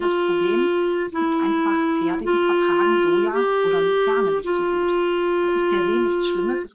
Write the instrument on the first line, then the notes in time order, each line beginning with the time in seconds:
clarinet
0.00 F4
1.12 E4
2.23 F4
3.32 G4
4.43 F4